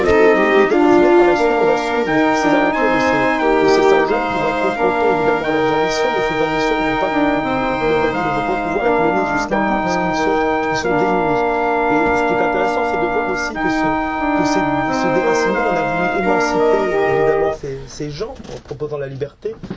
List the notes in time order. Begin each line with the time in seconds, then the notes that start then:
0.00 C4 D#4 A4 D#5
0.36 G4
0.70 D4 F4 F5
1.37 A#3 A#4
2.05 D#4 G5
2.40 D4
2.72 C4 C5 G#5
3.39 A#3 G4 G5
4.08 G#3 C5 F5
4.74 A#3 D4 A#4
5.42 D#3 D#4 G5
6.77 D#4
7.11 D4
7.43 C4 C5
7.79 A#3
8.12 G#3 F5
8.79 A#3 D4 A#4
9.15 G#3
9.48 G3 D#4 G5
9.82 F3
10.15 D#3
10.80 A#3 D4 F5
13.52 D#4 G5
14.19 D4
14.86 C4 C5
15.21 A#3
15.53 G#3 F5
16.21 A#3 D4 A#4
16.58 D#5
16.87 D#3 G4